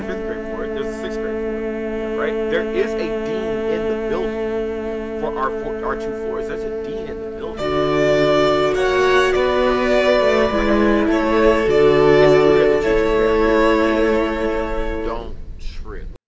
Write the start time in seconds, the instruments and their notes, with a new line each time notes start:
0.00 cello A3, viola C#4, violin A4 E5
7.57 cello D3, viola F#4, violin D5
8.74 cello A#3, violin C#5 F#5
9.32 cello B3, violin B4 D5
10.20 cello A3
10.50 cello G#3, viola E4
11.07 cello A3, violin A4 C#5
11.65 cello D3, viola F#4, violin D5
12.82 cello A3, viola E4, violin C#5